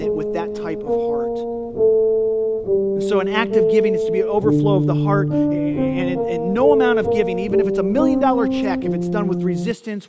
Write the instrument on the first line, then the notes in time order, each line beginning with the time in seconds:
tuba
0.00 G#3
0.85 A#3
1.76 A3
2.66 G3
3.50 A3
4.42 D3
5.30 D4
5.76 C4
6.14 A#3
6.59 A3
7.04 A#3
7.50 G3
7.96 C4
8.82 F3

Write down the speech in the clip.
it with that type of heart. And so, an act of giving is to be an overflow of the heart, and, and no amount of giving, even if it's a million dollar check, if it's done with resistance,